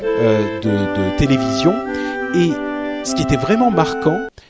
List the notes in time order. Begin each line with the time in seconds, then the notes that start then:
0.00 A3 E4 A4 C5
0.63 B3 D4 G4 D5
1.24 C4 E5
1.84 B3 D4 G5
2.18 C4
2.46 D4 D5
3.05 C4 E5
3.69 A3 A4 F#5